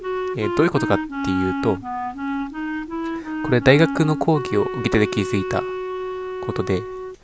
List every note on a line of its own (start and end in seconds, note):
0.00 0.36 F#4
0.39 0.71 F4
0.71 1.07 D#4
1.07 1.79 C#4
1.80 2.14 B3
2.14 2.49 C#4
2.50 2.85 D#4
2.86 3.21 E4
3.21 3.56 D#4
3.56 4.27 C#4
4.32 7.15 F#4